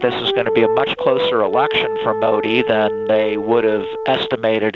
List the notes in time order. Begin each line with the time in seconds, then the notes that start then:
0.00 F#4
0.24 G4
0.45 A4
0.97 B4
1.42 A4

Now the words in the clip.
this is going to be a much closer election for Modi than they would have estimated